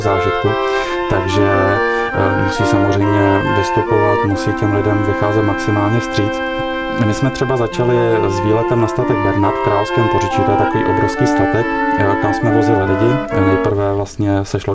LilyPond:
<<
  \new Staff \with { instrumentName = "flute" } { \time 4/4 \tempo 4 = 140 f''4 g''4 a''2 | g''2 f''4 ais''4 | a''4 ais''4 g''2~ | g''1~ |
g''2 a''2~ | a''4 ais''2 a''4 | g''4 a''4 fis''8 g''8 a''4~ | a''8 g''8 fis''4 e''2 | }
  \new Staff \with { instrumentName = "oboe" } { \time 4/4 c''2. d''4~ | d''4 ais'2 c''4~ | c''4 d''4 c''2~ | c''1~ |
c''1~ | c''4 d''4 c''2~ | c''8 ais'8 a'2.~ | a'2 b'4 cis''4 | }
  \new Staff \with { instrumentName = "clarinet" } { \time 4/4 a'4 g'4 f'2~ | f'4 dis'4 f'4 g'4 | f'2 e'2~ | e'1~ |
e'2 f'2~ | f'2 g'4 f'4 | e'2 d'4 e'8 d'8 | e'4 d'2 cis'4 | }
  \new Staff \with { instrumentName = "bassoon" } { \time 4/4 f'4 e'4 f'8 e'8 d'8 c'8 | ais4 c'4 d'4 e'4 | f'4 ais4 c'2~ | c'1~ |
c'2 f2 | f'8 e'8 d'4 e'4 f'4 | c'4 cis'4 d'4 cis'4~ | cis'4 d'4 gis4 ais4 | }
>>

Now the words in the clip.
zážitku, takže eh, musí samozřejmě vystupovat, musí těm lidem vycházet maximálně vstříc. My jsme třeba začali s výletem na statek Bernard v Královském poříčí, to je takový obrovský statek, eh, kam jsme vozili lidi. Nejprve vlastně se šlo